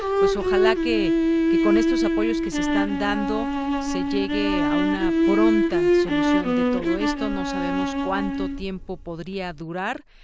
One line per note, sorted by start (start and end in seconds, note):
0.00 0.36 G4
0.41 0.75 F#4
0.75 2.52 E4
2.52 2.88 D4
2.88 4.28 C#4
4.28 4.99 D4
4.99 5.70 E4
5.71 6.06 F4
6.08 6.43 D4
6.43 6.79 B3
6.84 6.99 E4
6.99 7.16 D4
7.16 8.59 C#4